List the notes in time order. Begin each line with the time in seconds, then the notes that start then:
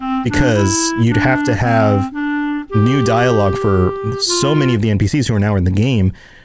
0.00 C4
0.28 D4
0.53 E4
1.08 D4
1.58 C4
2.11 D4
2.69 G4
4.26 F4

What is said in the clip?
because you'd have to have new dialogue for so many of the NPCs who are now in the game